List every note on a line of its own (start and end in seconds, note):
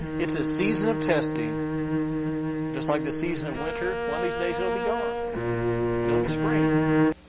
0.00 3.55 D#3
3.55 5.34 A#3
5.35 6.24 A#2
6.26 7.12 D#3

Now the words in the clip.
It's a season of testing. Just like the season of winter, one of these days it'll be gone. And it'll be spring.